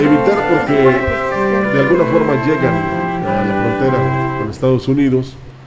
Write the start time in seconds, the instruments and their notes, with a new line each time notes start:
0.00 cello C4, flute A4, trumpet F5
0.07 double bass A3
0.36 double bass B3, cello D4
0.66 double bass C4, cello E4, flute G4, trumpet E5
0.84 cello F4
0.99 cello G4, flute C5
1.31 double bass G3, trumpet D5
1.63 cello F4, flute B4
1.93 double bass A3, cello E4, trumpet C5
2.26 flute A4
2.58 double bass E3, flute G4
2.91 double bass F3
3.21 double bass G3, cello D4, trumpet B4
3.85 double bass C3, cello E4, trumpet C5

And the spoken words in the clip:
evitar porque de alguna forma llegan a la frontera con Estados Unidos